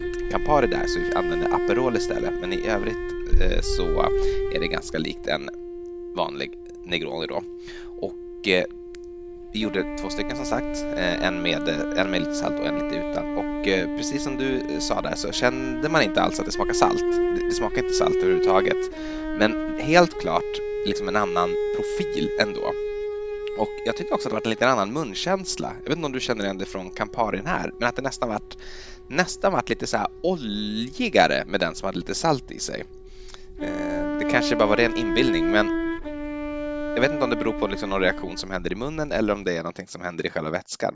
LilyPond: \new Staff \with { instrumentName = "viola" } { \time 4/4 \tempo 4 = 50 f'2. g'4 | f'1 | d'1~ | d'8. dis'4 f'4 fis'4 dis'16~ |
dis'8. gis'2.~ gis'16~ | gis'8. fis'2.~ fis'16~ | fis'1 | d'4 e'4 d'2 | }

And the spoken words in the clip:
Campari där så vi använde Aperol istället. Men i övrigt eh, så är det ganska likt en vanlig Negroni då. Och eh, vi gjorde två stycken som sagt, eh, en med, eh, en med lite salt och en lite utan. Och eh, precis som du sa där så kände man inte alls att det smakar salt. Det smakar inte salt överhuvudtaget. Men helt klart liksom en annan profil ändå. Och jag tycker också att det varit en lite annan munkänsla. Jag vet inte om du känner igen det från Camparin här, men att det nästan varit, nästan varit lite så här oljigare med den som hade lite salt i sig. Det kanske bara var ren inbildning, men jag vet inte om det beror på liksom någon reaktion som händer i munnen eller om det är någonting som händer i själva vätskan.